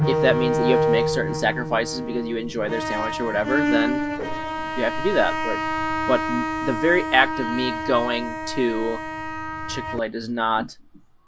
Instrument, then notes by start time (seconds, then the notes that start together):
double bass
0.00 D#3
2.69 D#4
3.44 D4
4.21 D#4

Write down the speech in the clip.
If that means that you have to make certain sacrifices because you enjoy their sandwich or whatever, then you have to do that. Right. But m- the very act of me going to Chick Fil A does not